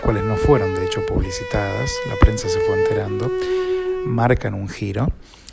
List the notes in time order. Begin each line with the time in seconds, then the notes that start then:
0.00 A4
1.23 B4
2.42 A4
3.05 F#4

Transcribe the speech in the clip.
cuales no fueron de hecho publicitadas, la prensa se fue enterando, marcan un giro